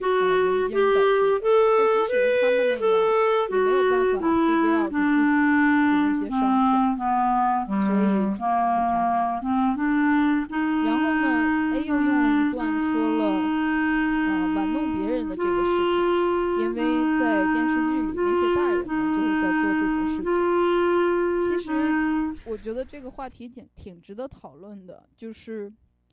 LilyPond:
\new Staff \with { instrumentName = "clarinet" } { \time 4/4 \tempo 4 = 86 fis'4 g'4 a'4 b'4 | a'4 fis'4 e'4 d'4~ | d'4 c'4 b4 g4 | ais4. c'8 d'4 dis'4~ |
dis'4 d'4 dis'2~ | dis'2 f'2 | dis'2 f'4 dis'4~ | dis'4 f'2 dis'4 | }